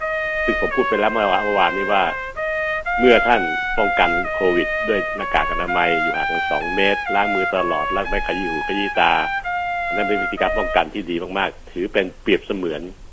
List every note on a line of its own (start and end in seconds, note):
0.00 0.70 D#5
0.70 0.93 C#5
0.93 2.35 C5
2.35 2.83 D#5
2.85 3.31 F5
3.31 3.76 F#5
3.76 4.24 F5
4.24 5.18 D#5
5.18 5.65 C#5
5.67 6.14 F5
6.14 6.61 G5
6.61 7.05 G#5
7.05 7.53 F5
7.56 8.03 C#5
8.04 8.94 G#5
8.94 9.42 G5
9.44 10.36 F5
10.36 10.83 D#5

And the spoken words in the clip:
ซึ่งผมพูดไปแล้วเมื่อวานเมื่อวานนี้ว่าเมื่อท่านป้องกันโควิด ด้วยหน้ากากอนามัยอยู่ห่างกันสองเมตร ล้างมือตลอดแล้วไม่ขยี้หูขยี้ตาอันนั้นเป็นวิธีการป้องกันที่ดีมากๆ ถือเป็นเปรียบเสมือน